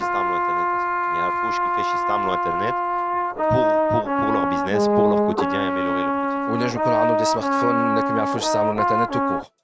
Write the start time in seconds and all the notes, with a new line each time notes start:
0.00 F4
3.37 D#4
4.04 C#4
4.70 G#3
5.39 C#4
6.75 D#4
7.39 C#4
8.41 D#4
8.77 F4
9.09 C#4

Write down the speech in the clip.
يستعملوا انترنت اصلا ما يعرفوش كيفاش يستعملوا انترنت pour pour pour leur business pour leur quotidien et améliorer leur quotidien ونجم يكون عندهم دي سمارت فون لكن ما يعرفوش يستعملوا الانترنت تو كور